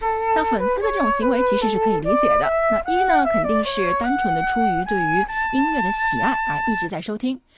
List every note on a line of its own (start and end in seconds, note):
0.01 0.58 A4
0.58 0.78 B4
0.81 1.21 C#5
1.21 1.61 B4
1.61 2.01 A4
2.04 2.42 D5
2.42 2.82 E5
2.84 3.24 F#5
3.24 3.43 E5
3.43 3.64 D5
3.64 4.03 C#5
4.03 4.84 F#5
4.85 5.26 G#5
5.27 6.89 A5